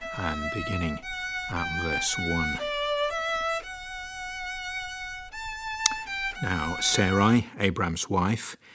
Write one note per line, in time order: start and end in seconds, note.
0.00 1.01 E5
1.01 1.53 F#5
1.56 2.07 G5
2.07 2.59 F#5
2.59 3.10 D5
3.10 3.62 E5
3.63 5.31 F#5
5.31 6.06 A5
6.06 6.32 G5
6.34 7.38 F#5